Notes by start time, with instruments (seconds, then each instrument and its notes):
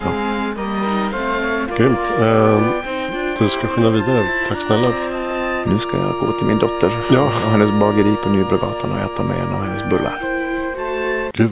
0.00 cello G#3, viola C4, flute G#4, oboe F5
0.56 cello G3, viola A#3, flute A#4, oboe D#5
0.86 viola D#4
1.11 cello A3, viola C4, flute C5, oboe F5
1.41 flute C#5
1.67 viola A#3, cello A#3, flute F4, oboe D5
2.00 viola A#4
2.26 cello B3, viola G4, flute D5, oboe G5
2.54 viola F4
2.84 cello C4, viola D#4, flute C5
3.12 cello D4, viola F4
3.38 cello E4, viola G4
3.66 cello C4, viola E4
3.93 cello F4, viola F4, oboe A5
4.26 cello E4
4.52 cello D4, flute D5, oboe A#5
4.81 cello C4
5.09 flute D#5, oboe A5
5.65 cello A#3, flute D5, oboe A#5
9.61 viola E4, oboe G5
9.89 viola D4
10.20 viola E4, flute C5
10.73 cello A3, viola F#4, oboe A5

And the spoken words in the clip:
Ja. Grymt. Eh, du ska skynda vidare. Tack snälla. Nu ska jag gå till min dotter Ja. och hennes bageri på Nybrogatan och äta med en av hennes bullar. Gud